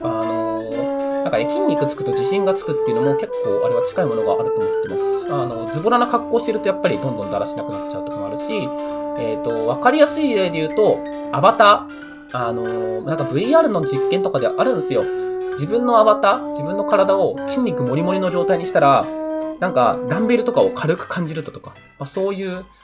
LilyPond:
\new Staff \with { instrumentName = "horn" } { \time 4/4 \tempo 4 = 92 e'4 cis'4 d'4 g'4 | a'4 b'4 a'4. g'8 | f'8 e'8 d'2.~ | d'1~ |
d'2. fis'4 | e'8 fis'8 g'4 fis'2 | cis'4 d'4. cis'8 b8 d'8 | g'8 fis'16 e'16 dis'4 b2 | }